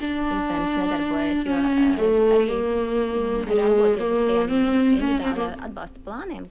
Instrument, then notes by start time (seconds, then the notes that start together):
viola
0.00 D4
1.45 C#4
1.97 A3
2.47 A#3
3.47 G#3
3.99 A#3
4.48 C4
5.00 C#4
5.22 C4
5.36 A#3